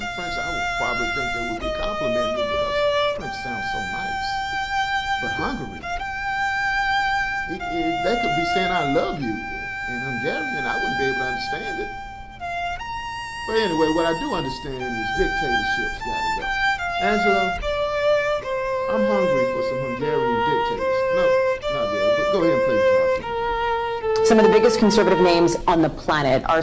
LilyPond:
\new Staff \with { instrumentName = "violin" } { \time 4/4 \tempo 4 = 75 f''2 dis''4 d''4 | g''2.~ g''16 f''16 g''8~ | g''4. f''2 g''8~ | g''2.~ g''8 f''8 |
ais''2~ ais''8 g''4. | a''8 g''8 f''4 d''4 c''4~ | c''4 ais'4 c''4 d''4 | c''4 ais'4 a'4 ais'4 | }